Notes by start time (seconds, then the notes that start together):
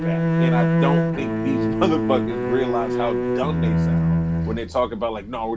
0.00 E3
1.17 A2
2.29 B2
3.42 E2